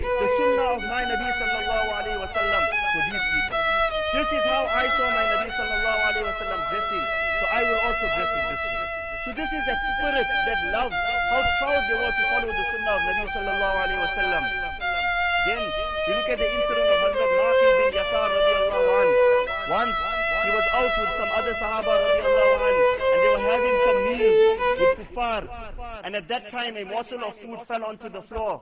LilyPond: \new Staff \with { instrumentName = "violin" } { \time 4/4 \tempo 4 = 77 b'4 fis''2 e''8 gis''8 | fis''8 e''8 dis''4 e''4 fis''4 | e''1 | g''2 f''4 g''4 |
gis''4 g''2 f''4 | dis''4 d''4 c''4 d''4 | b'4 e''2. | d''8 c''8 b'8 c''8 b'4 a'8 b'16 c''16 | }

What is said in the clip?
the sunnah of my Nabi sallallahu alayhi wasallam for these people? This is how I saw my Nabi sallallahu alayhi wasallam dress in. So I will also dress in this way. So this is that spirit, that love, how proud they were to follow the sunnah of Nabi sallallahu alayhi wasallam. Then we look at the incident of Hazrat Maqil bin Yasar radiallahu an. Once he was out with some other Sahaba radiallahu an and they were having some meals with kuffar and at that time a morsel of food fell onto the floor.